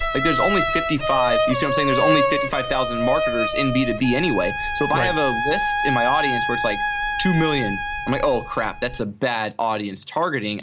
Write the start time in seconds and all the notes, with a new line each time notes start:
0.00 E5
1.00 D#5
1.50 C#5
2.51 D#5
4.02 G#5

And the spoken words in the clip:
Like there's only 55. You see what I'm saying? There's only 55,000 marketers in B2B anyway. So if right. I have a list in my audience where it's like two million, I'm like, oh crap, that's a bad audience targeting.